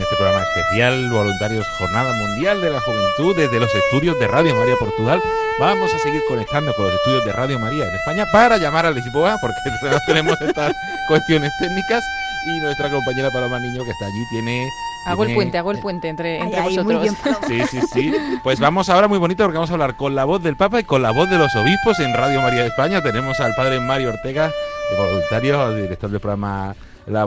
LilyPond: \new Staff \with { instrumentName = "violin" } { \time 4/4 \tempo 4 = 74 d''8 e''8 fis''4 e''4 d''4 | cis''4 b'4 a'2 | d''4 e''2 fis''4~ | fis''4 g''2.~ |
g''4 ais''2 a''4~ | a''1~ | a''2 g''4 f''4 | e''2 d''2 | }